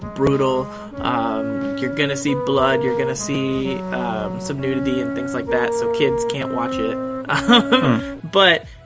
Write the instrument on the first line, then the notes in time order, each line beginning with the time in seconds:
bassoon
0.00 G#3
0.90 C#4
2.25 B3
2.69 A#3
3.18 G#3
3.63 F#3
4.57 C#4
5.46 A#3
6.36 C4
7.25 C#4